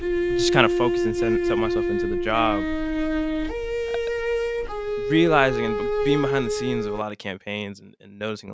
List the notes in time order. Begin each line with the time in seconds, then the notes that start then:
0.00 F4
2.32 D#4
3.49 A#4
4.67 G#4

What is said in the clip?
just kind of focus and set, set myself into the job, realizing and being behind the scenes of a lot of campaigns and, and noticing a